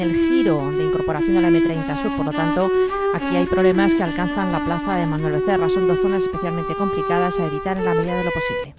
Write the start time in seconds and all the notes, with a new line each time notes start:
0.01 E4
0.59 F#4
1.17 E4
1.73 C#4
2.31 D4
2.60 F#4
2.89 G4
3.18 C#4
3.46 F#4
3.74 E4
4.04 D4
5.18 F#4
6.33 G4
7.78 A4
8.07 B4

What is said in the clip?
el giro de incorporación a la M30 Sur. Por lo tanto, aquí hay problemas que alcanzan la plaza de Manuel Becerra. Son dos zonas especialmente complicadas a evitar en la medida de lo posible.